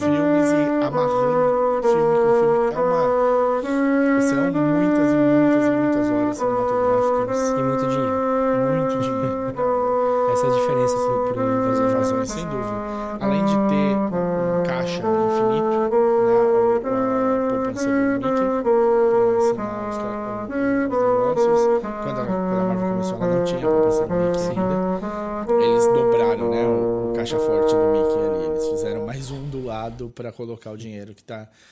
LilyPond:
\new Staff \with { instrumentName = "bassoon" } { \time 4/4 \tempo 4 = 66 d'4 b4 ais4 b4 | cis'4 d'2 b4 | c'2~ c'8 b4.~ | b8 c'4 gis4 g4 f8~ |
f8 a4 ais4 c'4 cis'8 | c'8 ais4 gis4 cis'8 b8 ais8 | gis8 fis4 f8 dis8 f8 fis8 gis8 | ais4 ais,4 dis2 | }